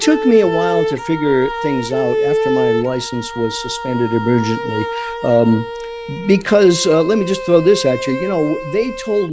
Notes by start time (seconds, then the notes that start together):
0.00 A4
0.97 A#4
1.90 A4
2.84 A#4
6.45 C5